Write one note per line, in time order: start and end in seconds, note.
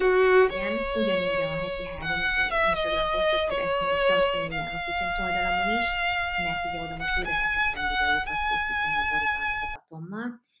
0.00 0.49 F#4
0.49 1.99 C#5
2.01 2.50 F#5
2.50 2.74 E5
2.74 3.49 D#5
3.49 4.49 C#5
4.51 6.99 F5
6.99 7.24 F#5
7.24 7.74 G#5
7.75 8.25 F#5
8.26 9.76 G#5